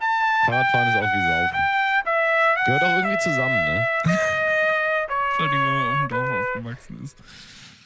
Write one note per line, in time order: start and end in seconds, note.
0.00 0.51 A5
0.51 1.01 G5
1.01 1.52 F#5
1.53 2.03 G5
2.05 2.56 E5
2.56 3.04 F#5
3.04 4.06 E5
4.06 5.08 D#5
5.08 6.10 C#5
6.11 6.62 B4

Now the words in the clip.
Fahrradfahren ist auch wie Saufen. Gehört auch irgendwie zusammen, ne? vor allem, wenn man auf dem Dorf aufgewachsen ist.